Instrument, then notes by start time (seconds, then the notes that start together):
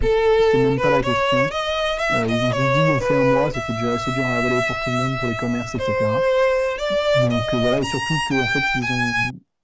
violin
0.02 A4
0.77 B4
1.02 C#5
1.50 D#5
1.98 E5
2.28 D#5
2.52 C#5
3.00 B4
3.53 E5
5.78 C5
6.78 D5
7.30 D#5
7.82 A#5
8.30 G5
8.81 G#5